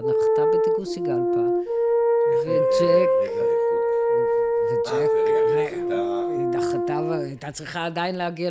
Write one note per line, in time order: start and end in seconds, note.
0.00 0.81 A4
0.85 1.66 F4
1.66 2.46 A#4
2.46 3.27 C5
3.27 4.88 A#4
4.88 5.69 A4
5.70 7.32 F4